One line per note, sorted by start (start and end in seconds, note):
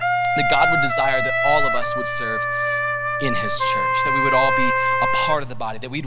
0.00 0.89 F5
0.89 1.79 E5
1.80 3.59 D5
3.59 5.34 C5